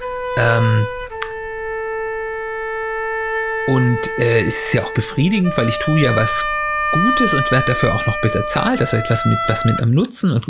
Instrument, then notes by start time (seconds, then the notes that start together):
oboe
0.00 B4
1.10 A4
5.43 D5
8.73 E5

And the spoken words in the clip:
Ähm und äh, es ist ja auch befriedigend, weil ich tue ja was Gutes und werde dafür auch noch bezahlt, also etwas mit, was mit einem Nutzen und,